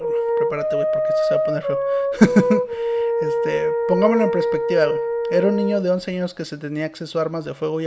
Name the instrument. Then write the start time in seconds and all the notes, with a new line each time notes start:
horn
0.00 A#4
0.54 D#5
1.62 C#5
2.17 B4
2.67 A#4